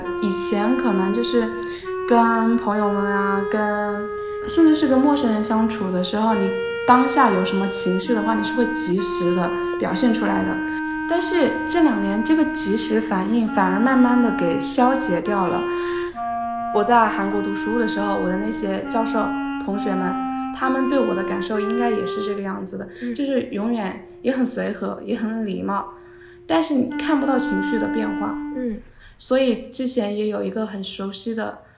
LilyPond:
\new Staff \with { instrumentName = "clarinet" } { \time 4/4 \tempo 4 = 67 f'2 fis'4 gis'4~ | gis'2. ais'4~ | ais'4 dis'4 f'4 dis'4~ | dis'2. cis'4~ |
cis'8 dis'8 f'4 ais4 dis'4~ | dis'4 cis'4 c'4 f'4 | g'4 f'2.~ | f'2 d'2 | }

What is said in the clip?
以前可能就是跟朋友们啊，跟甚至是跟陌生人相处的时候，你当下有什么情绪的话，你是会及时的表现出来的。但是这两年这个及时反应反而慢慢的给消解掉了。我在韩国读书的时候，我的那些教授同学们。他们对我的感受应该也是这个样子的，就是永远也很随和，也很礼貌，但是你看不到情绪的变化。嗯，所以之前也有一个很熟悉的